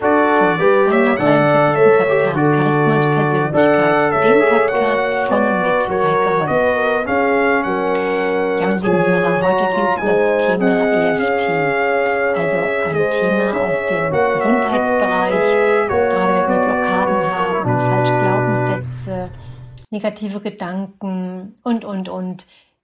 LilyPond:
<<
  \new Staff \with { instrumentName = "trumpet" } { \time 4/4 \tempo 4 = 102 d''4. e''8 fis''4 e''4 | d''2 fis''4 e''4 | fis''4 d''4 cis''4 dis''4 | f''4 fis''2 gis''4 |
ais''4 gis''4 fis''4 f''4~ | f''4 e''4 dis''4 e''4 | fis''8 e''8 dis''4 e''4 cis''4 | d''4 cis''4 b'2 | }
  \new Staff \with { instrumentName = "horn" } { \time 4/4 a'4 b'8 cis''8 d''4 cis''4 | a'2 d''4 cis''4~ | cis''4. b'8 ais'4 b'8 ais'8 | gis'4 ais'2 cis''4~ |
cis''4 c''4 dis''4 cis''4~ | cis''2 c''4 cis''4~ | cis''4 b'2 cis''4~ | cis''8 b'4 ais'8 fis'2 | }
  \new Staff \with { instrumentName = "trombone" } { \time 4/4 fis'4 g'4 a'4. g'8 | fis'2 a'4. gis'8 | fis'1 | cis'2. gis'4 |
fis'8 f'8 dis'4 gis'2~ | gis'1 | fis'2 gis'4 fis'4~ | fis'4.~ fis'16 e'16 d'2 | }
  \new Staff \with { instrumentName = "tuba" } { \time 4/4 d'4 g4 d4 a4 | d2 d'4 a4 | ais4 b4 fis4 b4 | cis'4 fis2 f4 |
fis4 gis4 c'4 cis'4~ | cis'2 gis4 cis'4 | ais4 b4 gis4 ais4 | b4 fis4 b,2 | }
>>